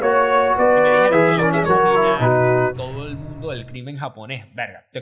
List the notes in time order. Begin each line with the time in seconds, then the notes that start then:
0.00 A#3 F#4 C#5
0.55 B3 B4 D5
1.10 E3 G#4 E5
1.37 C#4 A#4 D5
1.52 G#4 E5
1.64 F#3 F#4 A#4 C#5
1.95 E4
2.19 B2 D#4 F#4 B4